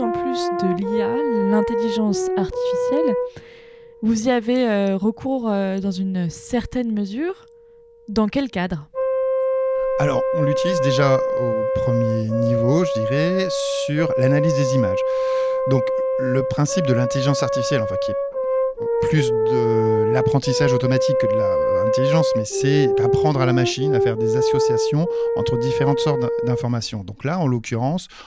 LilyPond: \new Staff \with { instrumentName = "horn" } { \time 4/4 \tempo 4 = 72 f'4 ais'4. fis'8 b'4 | ais'1~ | ais'2~ ais'8. c''4~ c''16~ | c''2~ c''8. cis''4~ cis''16~ |
cis''8. c''2.~ c''16 | cis''2 c''8 ais'8 a'4~ | a'8 b'8 c''2 g'4 | f'8 g'8 a'4 ais'2 | }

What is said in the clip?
en plus de l'IA, l'intelligence artificielle. Vous y avez recours dans une certaine mesure. Dans quel cadre? Alors, on l'utilise déjà au premier niveau, je dirais, sur l'analyse des images. Donc, le principe de l'intelligence artificielle, enfin, qui est plus de l'apprentissage automatique que de l'intelligence, mais c'est apprendre à la machine à faire des associations entre différentes sortes d'informations. Donc là, en l'occurrence,